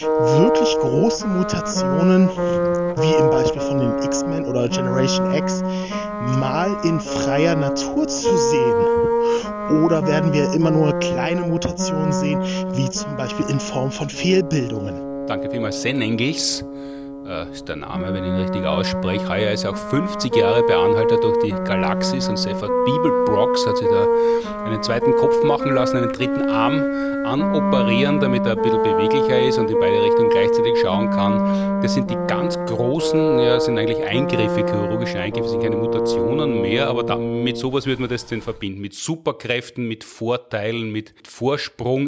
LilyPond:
\new Staff \with { instrumentName = "bassoon" } { \time 4/4 \tempo 4 = 51 dis4 gis8 fis8 f8 dis8 cis4 | fis4 gis4 cis4 ais4 | gis8 fis8 f4 fis4 gis4 | cis2.~ cis16 fis8.~ |
fis8. gis8 ais4 fis4 b8.~ | b16 ais8 gis8 ais8 c'8 cis'4 g8.~ | g16 a4 ais4 g4 f8. | dis4 f4 ais,2 | }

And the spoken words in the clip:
wirklich große Mutationen wie im Beispiel von den X-Men oder Generation X, mal in freier Natur zu sehen? Oder werden wir immer nur kleine Mutationen sehen, wie zum Beispiel in Form von Fehlbildungen? Danke vielmals, Senengis äh, ist der Name, wenn ich ihn richtig ausspreche. Heuer ist auch 50 Jahre Beanhalter durch die Galaxis und Seffert Bibelbrox hat sich da einen zweiten Kopf machen lassen, einen dritten Arm anoperieren, damit er ein bisschen beweglicher ist und in beide Richtungen gleichzeitig schauen kann. Das sind die ganz großen, ja, sind eigentlich Eingriffe, chirurgische Eingriffe, sind keine Mutationen mehr, aber da, mit sowas würde man das denn verbinden, mit Superkräften, mit Vorteilen, mit Vorsprung